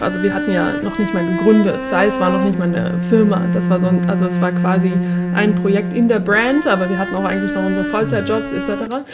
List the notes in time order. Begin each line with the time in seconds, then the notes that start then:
0.00 D4
0.83 E4
1.68 C4
2.51 F3
6.35 F4
7.17 D4
8.01 C#4